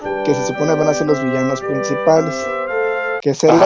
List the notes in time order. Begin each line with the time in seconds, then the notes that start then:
0.00 G3 D4 B4 G5
0.54 B3 G4 D5
1.06 C4 C5 E5
1.61 G3 B4 D5
2.15 C4 C5 E5
2.44 B3
2.67 A3 A4 F5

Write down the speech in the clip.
que se supone van a ser los villanos principales, que es Ajá.